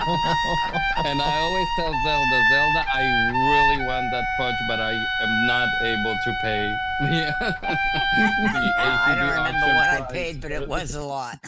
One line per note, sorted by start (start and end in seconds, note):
0.00 0.71 A#5
0.73 0.95 G5
0.95 1.90 A#5
1.91 2.86 A5
2.86 3.33 G5
3.33 3.78 A5
3.78 7.59 F#5
7.62 8.53 G5
8.53 9.49 F5
9.52 9.99 G5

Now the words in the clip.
and I always tell Zelda, Zelda, I really want that fudge, but I am not able to pay. The, the yeah, I don't remember what price. I paid, but it was a lot.